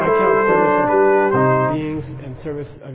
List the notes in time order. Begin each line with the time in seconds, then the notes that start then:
0.00 A3 E4 A4 C5
0.23 G3
0.46 F#3 D4
0.87 G3 G4 B4
1.30 C3 D#4 C5